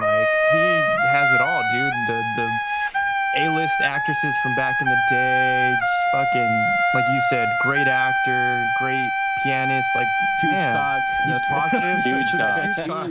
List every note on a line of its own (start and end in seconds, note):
0.00 0.97 D#5
0.97 1.45 F5
1.45 1.92 F#5
1.92 2.89 G#5
2.93 3.90 G5
3.91 4.85 G#5
4.85 5.81 G5
5.81 7.74 F5
7.74 12.82 G5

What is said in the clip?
Like he has it all, dude. The the A-list actresses from back in the day, just fucking like you said, great actor, great pianist. Like Huge man, cock. He's That's- positive. Huge cock. Huge cock.